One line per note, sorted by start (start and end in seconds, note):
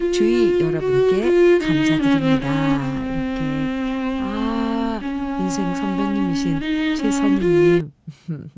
0.00 0.79 F4
0.79 1.19 F#4
1.23 1.60 F4
1.60 2.00 D#4
2.00 2.19 C#4
2.19 2.39 C4
2.41 2.79 C#4
2.79 4.99 C4
5.01 6.61 C#4
6.61 6.99 D#4
6.99 7.39 C#4
7.41 7.81 F4